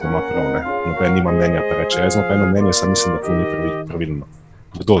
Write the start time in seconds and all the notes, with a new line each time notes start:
0.00 A#3 C#4 A#4 F#5
0.32 C4 D#4
0.61 C#4 F4 G#4 F5
0.93 F#4 A#4
1.26 G#3 G#4 C5 D#5
1.90 F3 F5
2.55 A#3 F4 A#4 D5
3.22 D#3 G4 D#5